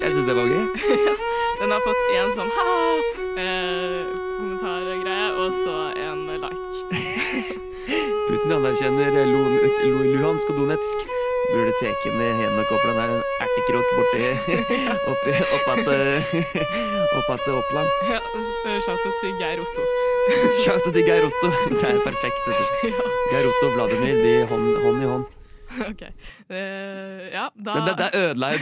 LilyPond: \new Staff \with { instrumentName = "violin" } { \time 4/4 \tempo 4 = 76 fis'4 gis'8 ais'8 b'4 ais'4 | fis'1~ | fis'2 gis'2~ | gis'2 b'4 cis''4~ |
cis''4 b'4 cis''2~ | cis''4 d''4 cis''4 ais'4~ | ais'4 b'4. a'8 b'8 gis'8 | cis''4 b'4. a'8 gis'4 | }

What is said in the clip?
Jeg syns det var gøy. Den har fått en sånn ha eh, kommentargreie, og så en like. Putin anerkjenner Luhansk og Donetsk. Burde teken i Hedmark og Oppland. Det er en ertekrok borti oppi, oppatt oppatt Oppland. Ja, Shout-out til Geir Otto. Shout out til Geir Otto. Det er perfekt. vet du. Geir Otto og Vladimir, de hånd, hånd i hånd. OK. Uh, ja, da Men det, det ødela jo.